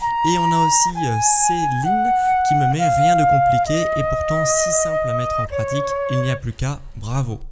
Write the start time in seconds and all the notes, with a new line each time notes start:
0.00 A#5
0.95 G#5
1.83 F#5
2.78 F5
3.66 D#5
5.50 C#5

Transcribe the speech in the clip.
Et on a aussi euh, Céline qui me met rien de compliqué et pourtant si simple à mettre en pratique, il n'y a plus qu'à, bravo.